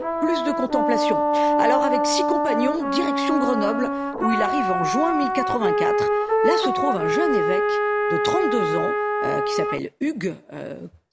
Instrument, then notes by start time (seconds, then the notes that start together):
trombone
0.00 E4
0.69 D4
2.78 C#4
4.21 F#4
5.60 G#4
6.28 A4
6.62 F#4
6.97 G#4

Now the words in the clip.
plus de contemplation. Alors avec six compagnons, direction Grenoble, où il arrive en juin 1084. Là se trouve un jeune évêque de 32 ans euh, qui s'appelle Hugues, euh,